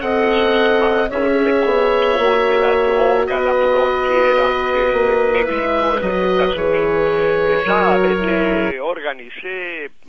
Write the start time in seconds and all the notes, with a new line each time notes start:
0.00 C4 A4 D#5 F#5
1.09 C#4 G#4 C#5 E5
1.65 B3
2.18 A#3 F#4
3.26 B3 B4 D#5
4.92 A#3
5.42 E4 E5
5.49 G#3
6.00 F#3 F#4 D#5
6.54 E3 G#4 C#5
7.64 F#3 F#4 A#4
8.18 E4